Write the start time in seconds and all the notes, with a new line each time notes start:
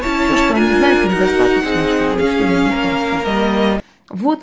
0.00 C#4 E4 C#5 A5
0.54 D4 F4 A#4 G#5
1.09 D#4 F#4 F#5
1.62 C4 D#4 G#4
2.18 C#4 F5
2.70 A#3 A#4
3.24 G3 A#3 D#5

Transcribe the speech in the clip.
Все, что они знают, им достаточно, чтобы что-нибудь там сказать. Вот